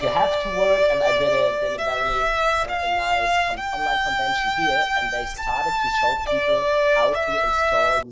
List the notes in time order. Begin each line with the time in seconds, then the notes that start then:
0.00 D5
1.77 E5
2.68 F5
3.56 G5
5.37 A5
6.26 D5
7.14 E5